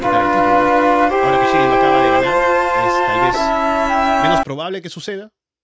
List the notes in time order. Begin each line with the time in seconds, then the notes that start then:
0.00 D4 F4 B4 F5
1.09 E4 G4 C5 G5
2.22 F4 A5
3.33 C#4 E4 E5
3.88 G5